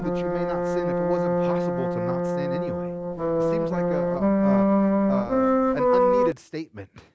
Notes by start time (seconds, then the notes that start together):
0.00 F3
3.16 E3
3.69 F3
4.19 G3
5.28 C4
5.76 B3